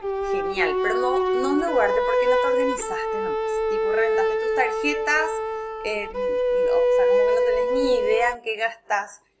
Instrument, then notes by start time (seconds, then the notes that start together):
violin
0.00 G4
0.56 F#4
1.67 B4
2.80 A4
6.13 B4